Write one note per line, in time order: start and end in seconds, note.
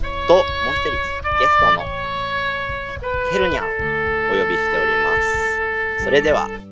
0.02 1.22 C#5
1.23 1.78 D5
1.78 2.98 C#5
3.02 3.60 B4
3.60 6.60 A4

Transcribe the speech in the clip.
ともう一人ゲストのてるにゃんをお呼びしております。それでは、